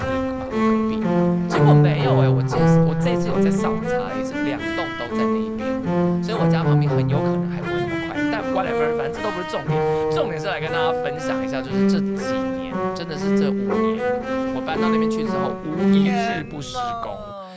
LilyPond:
\new Staff \with { instrumentName = "double bass" } { \time 4/4 \tempo 4 = 118 c'4 a4 f4 d4 | c4 e4 f8 g8 a8 b8 | c'8 d'8 e'4 a4 c'8 f8~ | f8 e8 d8 c8 f4 f'8 e'8 |
d'8 c'8 ais4 dis'4 dis4~ | dis4 b4 c'4 g4 | c'4 fis4 g4 a8 b8 | c'4 a4 fis4 g4 | }